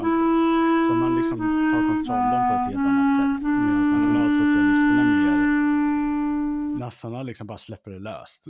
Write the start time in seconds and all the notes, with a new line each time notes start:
0.00 E4
1.35 D#4
2.03 B3
2.71 C#4
3.41 D4